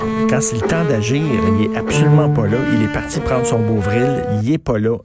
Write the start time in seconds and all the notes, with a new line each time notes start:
0.00 A3
0.65 G#3
1.25 A3
1.91 D3
2.51 D4
3.18 A#3
3.79 B3